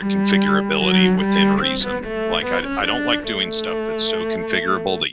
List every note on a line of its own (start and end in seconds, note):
0.01 0.80 G3
0.80 1.18 F#3
1.18 1.58 G3
1.60 1.80 C4
1.83 2.03 B3
2.04 2.42 A3
2.42 2.62 B3
2.62 2.82 C#4
2.84 3.23 D4
3.23 5.03 A3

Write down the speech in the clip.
of configurability within reason like I, I don't like doing stuff that's so configurable that